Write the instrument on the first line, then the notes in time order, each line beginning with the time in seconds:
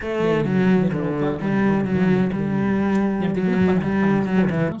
cello
0.01 A3
0.44 F#3
0.92 D3
1.41 G3
1.84 F#3
2.32 G3
3.35 F#3
3.81 G3
4.26 F#3
4.50 E3